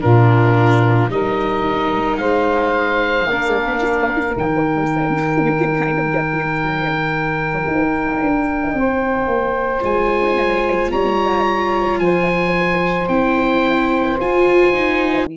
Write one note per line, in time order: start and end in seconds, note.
0.00 1.08 A#2
0.00 1.09 D4
0.00 1.09 F4
0.00 1.10 A#4
1.08 2.17 G3
1.08 3.27 D#4
1.08 2.19 A#4
1.08 2.17 D#5
2.17 3.25 G#3
2.17 3.28 C5
2.17 4.35 F5
3.25 4.34 A#3
3.25 4.35 D4
3.25 8.74 A#4
4.35 7.63 D#3
4.35 9.80 D#4
4.35 9.83 G5
7.66 8.20 D#4
8.20 8.73 D4
8.73 9.26 C4
8.73 10.91 C5
9.26 9.81 A#3
9.80 10.91 G#3
9.80 13.07 F4
9.80 10.91 G#5
10.91 12.00 G3
10.91 12.00 C#5
10.91 11.99 A#5
11.99 13.08 F3
11.99 15.27 C5
11.99 13.08 G#5
13.08 14.17 C4
13.08 14.18 E4
13.08 14.17 G5
14.19 15.27 F4
14.19 14.73 F4
14.19 15.27 G#5
14.73 15.27 D#4